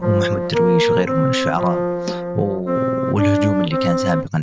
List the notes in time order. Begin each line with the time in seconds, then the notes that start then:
0.00 F3
0.52 A#3
1.05 C4
1.54 F3
2.65 C4
3.15 D4
3.70 C4